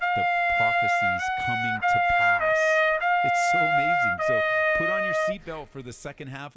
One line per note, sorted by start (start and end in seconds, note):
0.00 1.19 F5
1.19 1.78 F#5
1.81 2.40 F5
2.40 2.99 D#5
3.00 4.18 F5
4.18 5.37 D#5